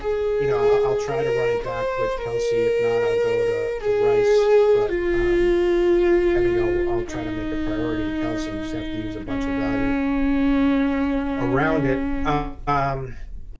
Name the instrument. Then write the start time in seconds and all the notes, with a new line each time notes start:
viola
0.00 G#4
1.09 A#4
1.64 C5
2.18 A#4
3.80 G#4
4.88 F4
7.08 D#4
9.25 C#4